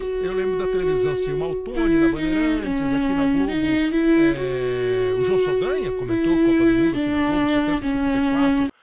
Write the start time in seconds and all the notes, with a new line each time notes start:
0.00 F#4
1.75 E4
2.16 D#4
2.64 C#4
3.48 D#4
3.91 E4
4.36 F#4
6.08 E4
6.94 D4
7.81 C#4